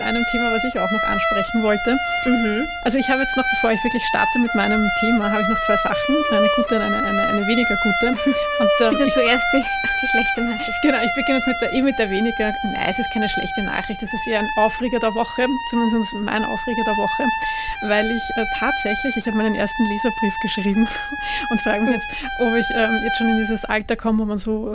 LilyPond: \new Staff \with { instrumentName = "violin" } { \time 4/4 \tempo 4 = 81 f''4 e''4 f''2 | g''4 a''4 f''4 e''4 | d''4 e''4 f''4 d''4 | dis''8 f''8 g''4 f''2 |
g''2. a''4 | ais''2 a''2 | g''2 a''2 | gis''2 g''2 | }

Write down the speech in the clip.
einem Thema, was ich auch noch ansprechen wollte. Mhm. Also ich habe jetzt noch, bevor ich wirklich starte mit meinem Thema, habe ich noch zwei Sachen, eine gute und eine, eine, eine weniger gute. Und, ähm, Bitte ich, zuerst die, die schlechte Nachricht. Genau, ich beginne jetzt mit der, eh mit der weniger, nein, es ist keine schlechte Nachricht, es ist eher ein Aufreger der Woche, zumindest mein Aufreger der Woche, weil ich äh, tatsächlich, ich habe meinen ersten Leserbrief geschrieben und frage mich jetzt, ob ich ähm, jetzt schon in dieses Alter komme, wo man so